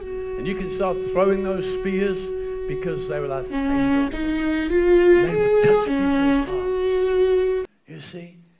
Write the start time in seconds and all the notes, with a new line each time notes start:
0.00 F#4
3.50 C#4
4.12 D#4
4.70 F4
5.27 G#4
5.86 C#4
6.47 F#4